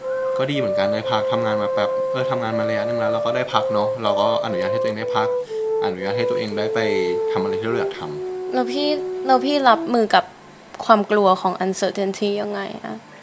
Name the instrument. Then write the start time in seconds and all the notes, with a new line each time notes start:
horn
0.00 C5
0.52 D5
1.01 C5
2.49 D5
3.49 C5
4.01 D5
4.46 C5
4.97 B4
5.47 A4
5.98 B4
6.47 A4
7.68 G4
7.95 F#4
9.69 E4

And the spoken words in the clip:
ก็ดีเหมือนกันได้พักทำงานมาแป๊บเออทำงานมาระยะหนึ่งแล้วเราก็ได้พักเนาะเราก็อนุญาตให้ตัวเองได้พักอนุญาตให้ตัวเองได้ไปทำอะไรที่เราอยากทำแล้วพี่แล้วพี่รับมือกับ ความกลัวของ uncertainty ยังไงอะ